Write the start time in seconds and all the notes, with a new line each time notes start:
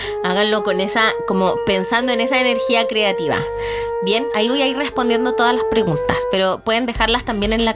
0.01 G#4
0.99 A#4
1.99 C5
2.96 A#4
4.91 A4
5.89 B4